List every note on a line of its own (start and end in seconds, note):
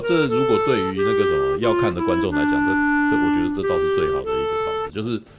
0.00 0.28 A#4
0.28 0.94 A4
0.95 1.60 G4
1.60 1.93 F4
1.95 2.27 E4
2.28 3.59 D4
3.59 4.23 G4
4.23 4.89 A4